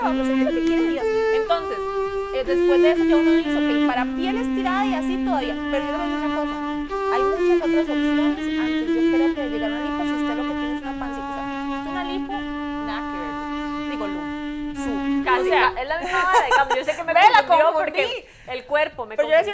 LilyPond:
\new Staff \with { instrumentName = "viola" } { \time 4/4 \tempo 4 = 122 c'4 e'4 a'4 g'4~ | g'4 f'4 e'4 d'4 | c'2. d'4~ | d'2 g'4 f'8 e'8 |
d'4 dis'4 e'4 d'4~ | d'2 cis'2~ | cis'4 d'2.~ | d'2 cis'4 fis'4 | }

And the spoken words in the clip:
Vamos a ver lo que quiere Dios. Entonces, eh, después de eso ya uno dice, ok, para piel estirada y así todavía. Pero yo le voy a decir una cosa. Hay muchas otras opciones antes, yo creo que de llegar a una lipo, si usted lo que tiene es una pancita, o sea, usted una lipo, nada que ver, Lu. Digo, Lu, su. Casi, o sea, es la misma vara. Yo sé que me la confundió porque el cuerpo me Pero yo voy a decir